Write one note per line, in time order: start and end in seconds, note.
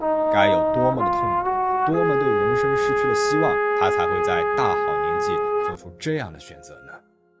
0.00 0.95 D#4
0.98 1.44 F4
1.44 1.92 F#4
1.92 5.73 G#4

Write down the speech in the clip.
该有多么的痛苦，多么对人生失去了希望，他才会在大好年纪做出这样的选择呢？